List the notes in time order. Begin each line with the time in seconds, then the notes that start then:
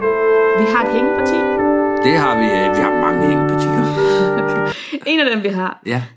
0.00 A3 E4 A4 C5
0.77 B3 D4 G4 B4
1.17 C4
1.57 D4 A4
2.36 F#4
3.18 D3
3.93 G3 G4 A#4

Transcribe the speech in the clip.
vi har et hængeparti. Det har vi. Vi har mange hængepartier. en af dem, vi har, ja.